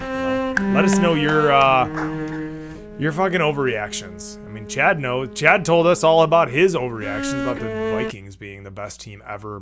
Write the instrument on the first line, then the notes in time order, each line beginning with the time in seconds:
cello
0.00 C4
0.56 G3
1.10 A#3
1.66 D#3
2.74 G#3
7.01 C#4
7.57 A3